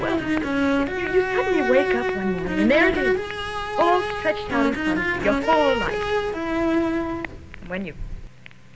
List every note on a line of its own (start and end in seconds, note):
0.00 0.18 E4
0.18 0.41 D#4
0.43 0.87 C#4
0.87 2.46 F#4
2.46 2.69 D#4
2.70 2.93 E4
2.95 3.15 F#4
3.15 4.50 G#4
4.50 4.73 C#4
4.75 4.96 D#4
4.96 5.19 F4
5.23 5.42 C#4
5.42 5.87 A#4
5.88 6.33 G#4
6.33 7.24 E4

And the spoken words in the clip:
Well, you, you suddenly wake up one morning, and there it is, all stretched out in front of you, your whole life. And when you